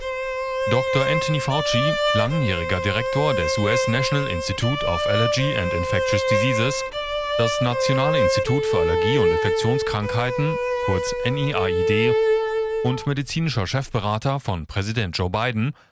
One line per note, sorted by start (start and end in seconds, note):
0.00 1.49 C5
1.49 2.26 D5
2.29 4.60 C5
4.61 5.37 D5
5.37 6.91 C5
6.92 7.69 D5
7.71 8.44 C5
8.44 9.98 A4
10.01 11.52 B4
11.52 13.06 A4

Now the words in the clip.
Dr. Anthony Fauci, langjähriger Direktor des US National Institute of Allergy and Infectious Diseases, das Nationale Institut für Allergie und Infektionskrankheiten, kurz NIAID, und medizinischer Chefberater von Präsident Joe Biden,